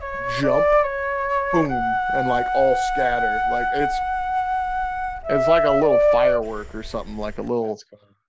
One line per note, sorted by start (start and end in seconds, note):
0.00 0.42 C#5
0.42 0.83 D5
0.83 1.66 C#5
1.68 5.22 F#5
5.22 5.82 E5
5.82 6.44 D5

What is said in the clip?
jump, boom, and like all scatter. Like it's it's like a little firework or something, like a little cool.